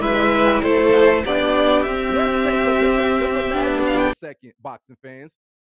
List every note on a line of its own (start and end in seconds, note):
0.00 0.61 G#3
0.00 1.23 E4
0.00 0.61 B4
0.00 0.61 E5
0.61 1.24 A3
0.61 1.23 A4
0.61 1.23 C5
1.24 1.86 B3
1.24 1.86 D4
1.24 4.13 G4
1.24 1.82 D5
1.82 3.53 C4
1.82 3.54 C4
1.82 3.81 E5
3.53 4.13 B3
3.53 4.13 D4
3.86 3.97 F5
3.97 4.12 G5